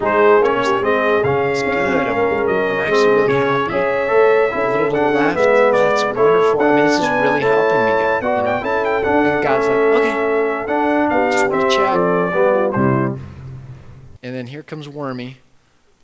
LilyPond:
<<
  \new Staff \with { instrumentName = "trumpet" } { \time 4/4 \tempo 4 = 146 c''4 cis''4 dis''4 f''4~ | f''2 dis''2 | cis''4 e''2. | fis''4 e''4 d''4 cis''4 |
fis''4 gis''4 a''2 | fis''8 g''8 a''8 g''8 fis''4 e''4~ | e''2 fis''4 f''4 | e''4 d''2 c''4 | }
  \new Staff \with { instrumentName = "horn" } { \time 4/4 gis'4. g'8 gis'2~ | gis'4 ais'2 gis'4~ | gis'4 cis''2 a'4~ | a'4 b'2 a'4~ |
a'4 b'4 cis''2 | d''4 a'2.~ | a'2. g'4~ | g'4 a'4 g'8 f'8 e'4 | }
  \new Staff \with { instrumentName = "trombone" } { \time 4/4 dis'4 cis'4 c'4 cis'4~ | cis'2. c'4 | cis'4 gis'4 a'4 e'4 | d'8 cis'8 b2 e'4 |
d'2 e'2 | fis'4 e'4 d'4 cis'4~ | cis'2 d'2 | c'2 b4 g4 | }
  \new Staff \with { instrumentName = "tuba" } { \time 4/4 gis4 ais4 gis4 cis4 | cis'8 c'8 ais8 gis8 fis4 gis4 | cis4 cis'4 a4 cis'4 | d'4 gis2 a4 |
d'4 b4 a2 | b4 cis'4 d'4 a4~ | a2 d'4 b4 | c'4 f4 g4 c4 | }
>>